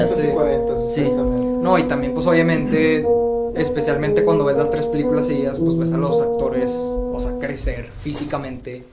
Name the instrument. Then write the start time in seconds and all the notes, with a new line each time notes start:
tuba
0.00 A#3
1.00 B3
3.02 A#3
3.55 B3
3.76 A#3
4.02 G#3
4.53 A#3
5.02 B3
5.57 E3
6.08 A#3
6.54 B3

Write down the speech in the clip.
30 y sí. 40, Sí. exactamente. No, y también, pues obviamente, especialmente cuando ves las tres películas seguidas, pues ves a los actores, o sea, crecer físicamente.